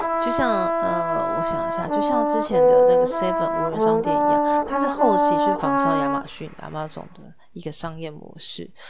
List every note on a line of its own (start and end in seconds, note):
0.00 1.88 E4
1.88 2.49 D4
2.49 3.10 B3
3.10 3.72 E4
3.74 4.03 A3
4.03 4.65 D4
4.68 4.96 C#4
4.96 5.58 D4
5.61 6.24 C#4